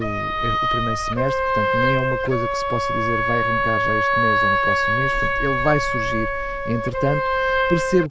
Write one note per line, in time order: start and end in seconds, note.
0.00 1.15 D#5
1.16 2.29 C5
2.29 6.91 C#5
6.92 8.06 C5